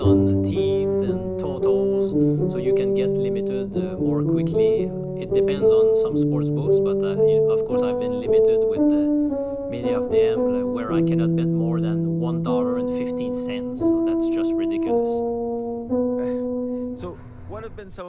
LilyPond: \new Staff \with { instrumentName = "tuba" } { \time 4/4 \tempo 4 = 113 g,4 g4 fis4 g4 | d8 fis8 g2 fis8 d8 | e8 a8 fis4 g8 a4 d8~ | d8 g4 a4 b4 a8~ |
a8 d'4 cis'4 b8 a8 b8~ | b8 e2. b8~ | b2 e'2 | ais2 b2 | }